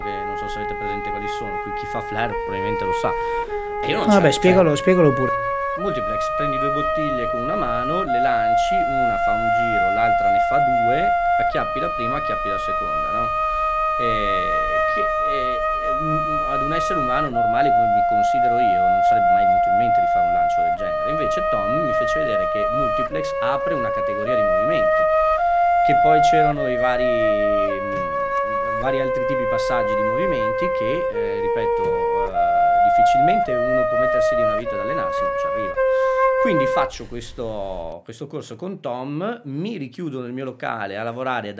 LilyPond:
\new Staff \with { instrumentName = "flute" } { \time 4/4 \tempo 4 = 52 gis'2 ais'4 gis'4 | cis''4 dis''2 f''4~ | f''2 dis''2~ | dis''2. f''4~ |
f''2 dis''2 | cis''4 dis''4 f''4 dis''4 | cis''4 c''2 ais'4 | f''4 dis''4 cis''4 c''4 | }